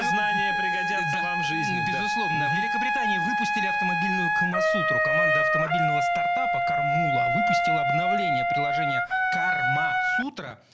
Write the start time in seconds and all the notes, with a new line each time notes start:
0.00 G#5
4.53 D#5
5.69 F5
9.09 F#5